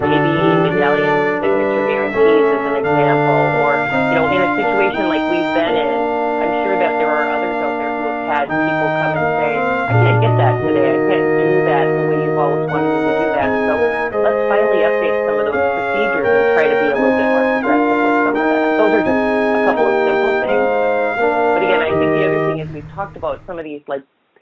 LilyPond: <<
  \new Staff \with { instrumentName = "trumpet" } { \time 4/4 \tempo 4 = 85 a'4 d''4 e''2 | f''2. g''4 | f''1 | g''4 f''4. dis''4.~ |
dis''2 fis''4 gis''4 | dis''2 f''4 g''4 | gis''4 f''4 g''4 gis''4 | g''4 f''2 dis''4 | }
  \new Staff \with { instrumentName = "horn" } { \time 4/4 fis'8 g'8 a'4 b'4 a'4~ | a'4 ais'2.~ | ais'1~ | ais'2 gis'8 fis'4.~ |
fis'2 ais'4 gis'8 ais'8 | c''2 cis''2 | c''4 ais'2 gis'4 | g'4 c''4 ais'2 | }
  \new Staff \with { instrumentName = "trombone" } { \time 4/4 d'2. cis'4 | d'4. dis'8 f'8 d'8 dis'4 | d'1 | dis'4. c'8 d'4 ais4~ |
ais2 dis'2 | gis'2. ais'4 | dis'4 f'4 dis'2~ | dis'2 d'4 g'4 | }
  \new Staff \with { instrumentName = "tuba" } { \time 4/4 d8 e8 fis4 g4 a4 | d4 ais8 c'8 d'8 ais8 dis'4 | ais1 | dis4 ais4 ais,4 dis4~ |
dis2 dis'8 cis'8 c'8 ais8 | gis2 cis'4 ais4 | c'4 d'4 dis'4 c'4 | ais4 gis4 ais4 dis4 | }
>>